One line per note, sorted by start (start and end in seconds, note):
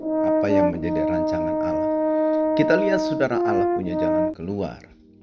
0.00 0.47 D#4
0.47 0.72 D4
0.74 3.30 D#4
3.30 3.81 F4
3.82 4.33 D#4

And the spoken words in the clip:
apa yang menjadi rancangan Allah. Kita lihat saudara Allah punya jalan keluar